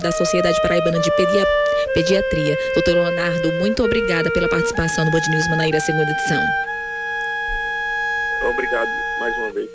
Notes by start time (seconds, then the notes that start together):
0.00 D#5
0.93 D5
1.86 C5
3.80 A#4
4.73 G#5
5.70 G5
6.65 G#5